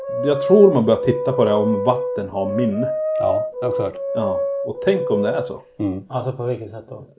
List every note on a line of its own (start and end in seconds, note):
0.00 0.81 C#5
0.81 2.32 B4
2.34 2.71 C#5
2.71 3.52 D#5
3.52 3.91 B4
3.91 4.72 C#5
4.74 5.54 B4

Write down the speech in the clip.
jag tror man börjar titta på det om vatten har minne. Ja, det har jag också hört. Ja. Och tänk om det är så. Mm. Alltså på vilket sätt då?